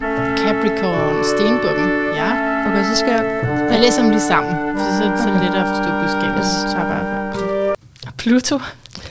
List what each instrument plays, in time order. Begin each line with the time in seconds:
0.00 bassoon A3, clarinet C#4, oboe A4, flute E5
0.88 bassoon D3, clarinet F#4, flute D5
1.73 bassoon D4
2.14 bassoon A3, clarinet C#4, flute E5
3.43 bassoon D3, clarinet D4, flute F#5
4.72 bassoon G3, oboe A#4, flute G5
7.33 clarinet G4, flute D5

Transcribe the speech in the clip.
Capricorn, stenbukken. Ja. Okay, så skal jeg... Jeg læser dem lige sammen, for så, så er det lettere at forstå budskabet. Yes. Så tager bare Pluto.